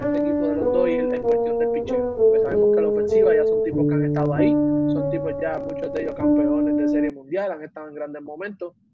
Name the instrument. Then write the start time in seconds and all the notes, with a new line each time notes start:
tuba
0.00 D4
0.61 B3
1.23 A#3
1.88 B3
2.17 A3
2.50 G#3
3.08 A3
3.72 D3
4.35 D4
4.95 C#4
6.19 D4